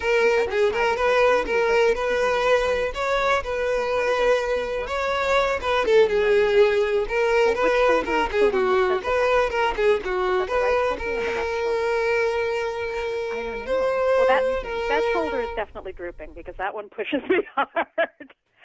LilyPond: \new Staff \with { instrumentName = "violin" } { \time 4/4 \tempo 4 = 123 ais'4 gis'8 ais'8 b'4 ais'4 | b'2 cis''4 b'4~ | b'2 cis''4. b'8 | a'8 gis'2 ais'4 b'8~ |
b'8 ais'8 gis'8 fis'4 b'4 ais'8 | gis'8 fis'4 b'4 ais'4.~ | ais'1 | c''2 ais'2 | }